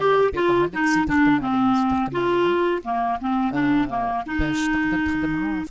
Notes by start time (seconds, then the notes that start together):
0.00 G4
0.33 F4
0.72 D#4
1.07 D4
1.40 C4
2.11 F4
2.84 A#3
3.20 C4
3.52 D4
3.89 A#3
4.26 D#4